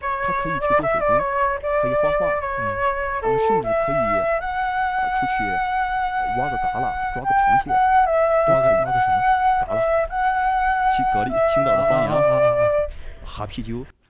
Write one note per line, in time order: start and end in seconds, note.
0.01 0.60 C#5
0.60 0.81 D5
0.82 1.00 E5
1.00 1.19 D5
1.19 1.59 C#5
1.62 2.41 D5
2.41 3.21 C#5
3.22 3.62 A4
3.63 4.40 E5
4.40 7.22 F#5
7.23 7.63 G5
7.67 8.06 F#5
8.06 8.84 E5
8.84 9.65 F#5
9.67 10.07 E5
10.09 11.29 F#5
11.29 12.09 E5
12.10 12.91 D5